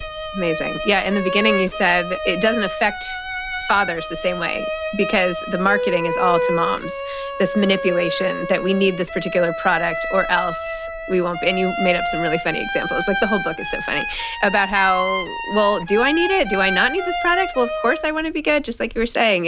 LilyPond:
\new Staff \with { instrumentName = "violin" } { \time 4/4 \tempo 4 = 106 dis''2 cis''4 dis''4~ | dis''4 fis''2 dis''4~ | dis''2 b'2 | cis''1 |
e''1 | f''2 g''2 | gis''4 ais''4 c'''4 ais''4 | gis''4 g''4 f''4 dis''4 | }